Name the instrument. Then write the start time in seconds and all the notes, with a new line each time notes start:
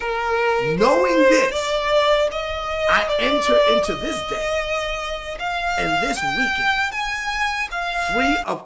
violin
0.00 A#4
0.78 C5
1.51 D5
2.31 D#5
3.08 D5
3.84 D#5
5.39 F5
6.15 G5
6.91 G#5
7.71 F5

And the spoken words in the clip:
Knowing this, I enter into this day and this weekend free of